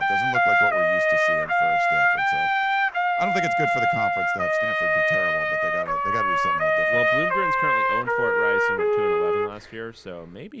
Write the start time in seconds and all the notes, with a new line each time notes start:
0.00 G5
0.34 F5
0.71 D#5
1.48 F5
2.17 G5
2.94 F5
4.39 D#5
5.86 C#5
6.59 D#5
7.30 C5
8.06 A#4
8.78 G#4